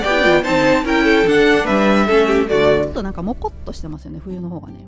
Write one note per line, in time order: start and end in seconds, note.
0.00 0.45 B3
0.00 0.22 G4
0.00 0.41 D5
0.00 0.43 G5
0.22 0.42 F4
0.42 0.84 C4
0.42 0.84 D#4
0.42 0.83 C5
0.42 0.84 A5
0.84 1.25 C#4
0.84 1.25 E4
0.84 1.04 A#4
0.84 1.28 G5
1.04 1.64 A4
1.25 2.08 D4
1.25 1.67 D4
1.25 1.66 F#5
1.64 2.08 G3
1.64 2.05 B4
1.64 2.48 E5
2.06 2.50 A3
2.06 2.46 C#4
2.06 2.27 A4
2.27 2.47 G4
2.46 2.92 D3
2.46 2.87 A3
2.46 2.90 F#4
2.46 2.89 D5